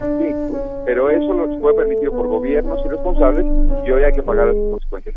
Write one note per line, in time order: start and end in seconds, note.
0.00 0.52 D4
0.52 1.05 C#4
1.07 1.60 D4
1.60 2.11 A3
2.11 2.64 B3
2.64 3.14 C#4
3.14 3.68 D4
3.68 4.21 C#4
4.26 4.78 G#3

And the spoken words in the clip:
sí, pero eso fue permitido por gobiernos irresponsables y hoy hay que pagar esas consecuencias.